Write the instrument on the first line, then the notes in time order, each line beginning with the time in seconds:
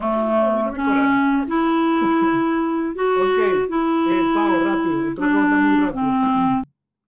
clarinet
0.00 A3
0.75 C#4
1.47 E4
2.95 F#4
3.68 E4
5.17 D4
5.92 C4